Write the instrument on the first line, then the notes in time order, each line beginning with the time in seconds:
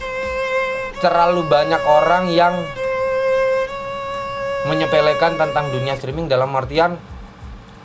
violin
0.00 C5
0.94 C#5
2.75 C5
3.67 C#5